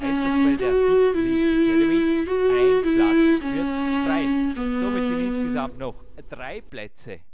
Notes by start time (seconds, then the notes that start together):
0.00 C#4
0.59 F#4
1.14 E4
2.26 F#4
2.83 E4
3.41 C#4
4.55 B3